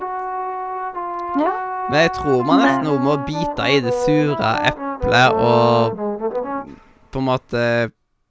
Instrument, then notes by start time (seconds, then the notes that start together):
trombone
0.00 F#4
0.94 F4
1.44 F#4
2.38 F4
2.85 C#4
3.32 D4
3.58 C#4
3.81 B3
4.26 E4
4.51 D4
4.75 C#4
4.99 B3
5.25 A3
5.95 G#3
6.18 A3
6.30 B3
6.42 C#4